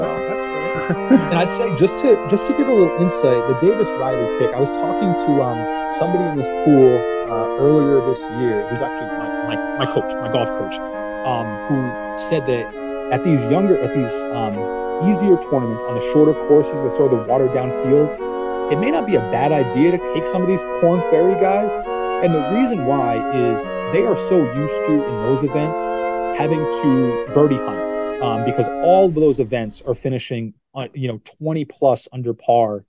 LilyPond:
<<
  \new Staff \with { instrumentName = "flute" } { \time 4/4 \tempo 4 = 66 dis''2. d''4 | dis''4 f''4 g''4 f''8 dis''8 | d''4 g''2. | gis''2 e''2 |
fis''4 dis''2 e''4 | fis''2 dis''4 f''4 | fis''4 f''4 dis''2 | f''4 cis''4 dis''4 f''4 | }
  \new Staff \with { instrumentName = "violin" } { \time 4/4 c''4 ais'4 c''4. ais'8~ | ais'8 a'8 ais'2 a'4 | ais'2. c''4~ | c''2 gis'2 |
fis'2. gis'4 | fis'4 ais'4 b'2 | cis''8 dis''8 cis''2 c''8 ais'8 | c''4 ais'4 gis'2 | }
  \new Staff \with { instrumentName = "horn" } { \time 4/4 g'2 f'2 | dis'4 f'4 dis'8 d'8 c'8 f'8~ | f'4 dis'2.~ | dis'2 cis'2~ |
cis'4 b4 cis'4 b4 | cis'4 fis'2 gis'4 | fis'8 dis'8 f'8 gis'8 ais'4 gis'4 | f'2 dis'4 cis'4 | }
  \new Staff \with { instrumentName = "bassoon" } { \time 4/4 c'4 g4 a4 ais4 | c'4 d'4 dis'4 f'4 | ais4 dis'4 d'4 c'4 | gis2 cis'2 |
ais4 b4 ais4 gis4 | ais4 fis4 b4 ais8 gis8 | ais8 c'8 cis'4 fis4 gis4 | a4 ais4 c'4 cis'4 | }
>>